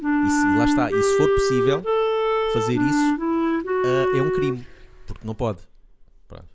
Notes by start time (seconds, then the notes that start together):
0.00 D4
0.88 G4
1.83 A4
2.73 D4
3.17 E4
3.64 F#4